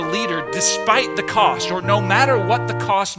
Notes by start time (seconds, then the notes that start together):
0.00 A#3 F4 A#4 D5
0.44 G3 D#4 D#5
0.89 D#3 G4 C5
1.33 F3 F4 A4
1.59 D#4
1.81 A#2 D4 F4 A#4